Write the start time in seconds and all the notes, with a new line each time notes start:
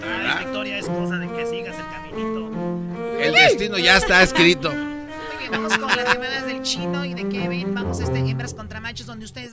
0.00 E4
0.40 C4
0.86 F3
1.27 A#3
1.69 D#4
2.14 A3
2.53 F3
2.94 A#3
3.77 B3
4.24 C4
4.66 D4
5.08 D#4
5.48 A3
5.91 B3
6.35 C4
6.76 F3
7.17 G3
7.39 F3
7.60 G3
7.81 F2
8.03 C3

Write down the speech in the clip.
traes, verdad? Victoria. Es cosa de que sigas el caminito. El destino ya está escrito. Muy bien, vamos con las llamadas del chino y de Kevin. Vamos a este hembras contra machos donde ustedes